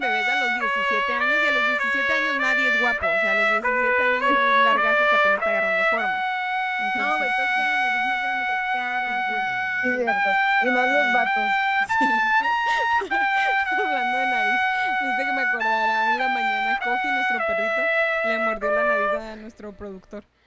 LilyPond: \new Staff \with { instrumentName = "trumpet" } { \time 4/4 \tempo 4 = 100 fis''4 cis''4 d''4 cis''4 | d''4 e''4 b'4 cis''4 | d''4 e''4 fis''2~ | fis''1~ |
fis''8. g''4 fis''4 g''4 a''16~ | a''8. ais''4 g''4 fis''4~ fis''16~ | fis''2 a''4 g''4 | fis''4 e''2 d''4 | }